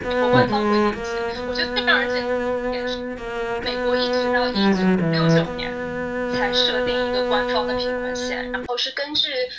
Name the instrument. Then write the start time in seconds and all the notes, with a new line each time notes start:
cello
0.04 B3
0.48 G#3
0.94 A#3
1.35 B3
3.17 A#3
3.63 B3
4.53 G3
4.75 F#3
5.00 E3
5.45 B3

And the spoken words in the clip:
美国官方规定的线，我觉得最让人震惊一点是，美国一直到一九六九年才设定一个官方的贫困线，然后是根据